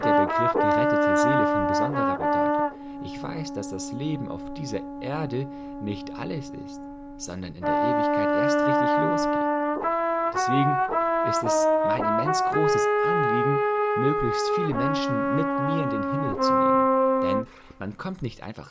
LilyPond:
\new Staff \with { instrumentName = "trombone" } { \time 4/4 \tempo 4 = 110 d'8 e'8 d'2~ d'8 cis'8 | d'4 cis'2.~ | cis'1~ | cis'2 d'2~ |
d'2 e'4 fis'4 | e'4 dis'4 e'8 fis'8 gis'4~ | gis'2. cis'4~ | cis'2 c'2 | }